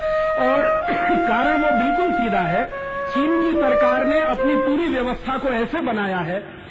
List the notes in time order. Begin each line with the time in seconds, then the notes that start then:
0.00 D#5
0.81 F5
2.69 C#5
3.53 D5
3.92 D#5
4.36 C5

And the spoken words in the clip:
और कारण वो बिल्कुल सीधा है। चीन की सरकार ने अपनी पूरी व्यवस्था को ऐसे बनाया है,